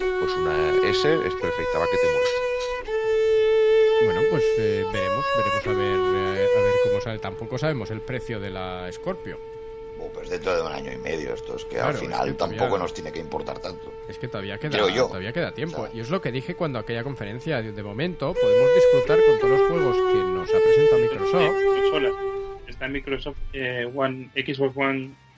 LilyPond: \new Staff \with { instrumentName = "violin" } { \time 4/4 \tempo 4 = 85 fis'2 b'2 | a'2. cis''4 | fis'4 b'4 a'2~ | a'1~ |
a'1~ | a'1~ | a'2 b'4 a'8 g'8 | fis'4 a'4 g'2 | }